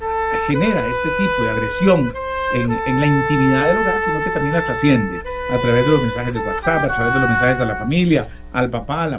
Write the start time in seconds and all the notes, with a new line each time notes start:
0.00 A4
0.54 B4
2.14 C5
2.68 A4
5.24 B4
6.34 A4
6.62 G4
6.87 F#4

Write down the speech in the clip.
genera este tipo de agresión en, en, la intimidad del hogar, sino que también la trasciende a través de los mensajes de WhatsApp, a través de los mensajes a la familia, al papá, a la